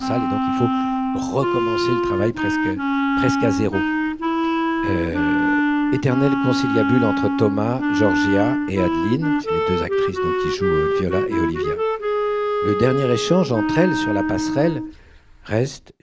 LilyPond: \new Staff \with { instrumentName = "clarinet" } { \time 4/4 \tempo 4 = 129 c'2. f'4~ | f'4 dis'4 cis'2 | dis'4 e'2 d'4~ | d'4 cis'2.~ |
cis'8. d'2 e'4 d'16~ | d'16 a'4 g'8 fis'4 g'4 fis'16~ | fis'16 e'8 fis'16 gis'16 a'8 gis'2~ gis'16~ | gis'4 dis'2. | }